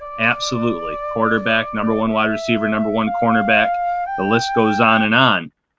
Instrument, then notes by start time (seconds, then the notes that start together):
flute
0.00 D5
2.04 E5
3.04 F5
4.05 G5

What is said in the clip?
Absolutely. Quarterback, number one wide receiver, number one cornerback. The list goes on and on.